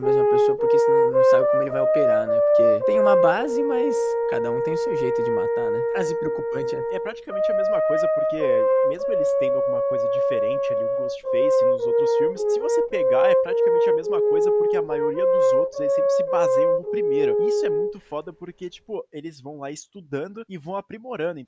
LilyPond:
\new Staff \with { instrumentName = "horn" } { \time 4/4 \tempo 4 = 107 gis'4 ais'4 c''8 d''8 dis''4 | d''4 c''4 ais'2~ | ais'1~ | ais'4 dis''2 c''4 |
cis''1 | c''4 ais'4 gis'8 ais'8 c''4 | ais'4 gis'4. ais'8 c''4 | cis''4 c''4 gis'2 | }